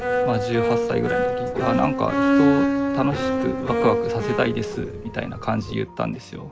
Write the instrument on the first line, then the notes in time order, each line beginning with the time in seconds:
double bass
0.00 B3
0.52 A#3
1.04 B3
1.59 C4
2.08 C#4
3.14 C4
3.68 A#3
4.19 G#3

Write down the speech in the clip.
まあ18歳ぐらいの時「あなんか人を楽しくワクワクさせたいです」みたいな感じで言ったんですよ。